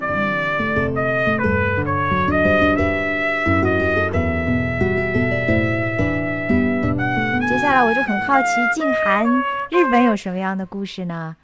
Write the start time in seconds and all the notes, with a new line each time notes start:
0.00 D5
0.95 D#5
1.38 B4
1.85 C#5
2.30 D#5
2.76 E5
3.64 D#5
4.13 E5
6.97 F#5
7.40 G#5
8.07 F#5
8.32 F5
8.79 D#5
9.24 C#5
9.73 C5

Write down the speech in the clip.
接下来我就很好奇，静涵，日本有什么样的故事呢？